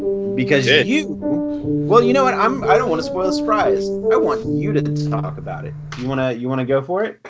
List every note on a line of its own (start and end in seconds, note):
0.00 1.20 G3
1.22 1.62 D4
1.63 1.99 D3
1.99 2.59 G3
2.62 2.82 A3
2.82 3.00 B3
3.00 3.20 C#4
3.21 3.61 D4
3.64 4.02 G3
4.02 4.42 A3
4.43 5.23 D3